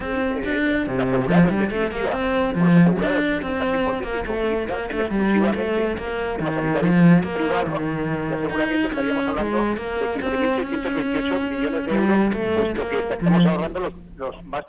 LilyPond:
\new Staff \with { instrumentName = "cello" } { \time 4/4 \tempo 4 = 141 c'4 d'4 c4 f8 g8 | a8 ais8 c'4 f4 d'4 | c'4. ais8 a4 ais8 a8 | g4 a4 ais4 dis4 |
f4 ais4 dis2 | dis'4 cis'4 gis4 ais4 | c'4 cis'2. | g4 a4 ais4 f4 | }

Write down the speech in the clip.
eh, el asegurado, en definitiva, o los asegurados, en un caso hipotético, utilizasen exclusivamente el sistema sanitario privado, de aseguramiento estaríamos hablando de 15.628 millones de euros, puesto que estaríamos ahorrando los, los más